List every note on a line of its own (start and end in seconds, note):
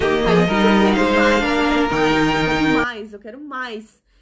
0.00 0.23 D#3
0.00 0.44 A#3
0.00 0.24 G4
0.00 0.92 D#5
0.25 0.48 F3
0.25 0.47 G#4
0.47 0.96 G3
0.47 1.40 D#4
0.47 0.95 A#4
0.92 1.43 C5
0.92 1.87 F5
0.98 1.42 G#3
1.40 1.90 A#3
1.40 1.87 D4
1.40 2.84 A#4
1.90 2.84 D#3
1.90 2.84 D#4
1.90 2.84 G5